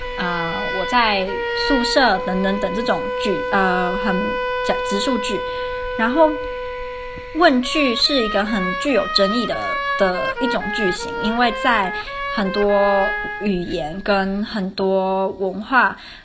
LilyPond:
\new Staff \with { instrumentName = "oboe" } { \time 4/4 \tempo 4 = 142 b'2. ais'4~ | ais'4 b'2.~ | b'1~ | b'1~ |
b'2 cis''4 dis''4 | cis''4 dis''4. cis''4. | c''8 ais'8 gis'4 ais'4 c''4 | gis'8 cis''4 c''8 gis'2 | }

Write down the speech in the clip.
啊、我在宿舍等等等这种句，呃，很讲直述句。然后问句是一个很具有争议的的一种句型，因为在很多语言跟很多文化，